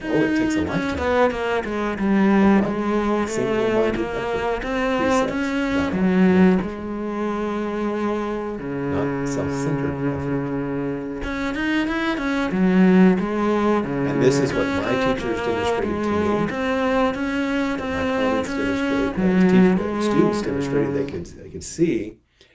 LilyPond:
\new Staff \with { instrumentName = "cello" } { \time 4/4 \tempo 4 = 91 dis'4 cis'8 b8 ais8 gis8 g4 | gis4 a4 ais4 c'4 | cis'4 fis4 gis2~ | gis4 cis2.~ |
cis4 cis'8 dis'8 e'8 cis'8 fis4 | gis4 cis4 cis'8 c'8 ais4 | gis4 c'4 cis'4 c'4 | cis'4 fis4 gis4 cis4 | }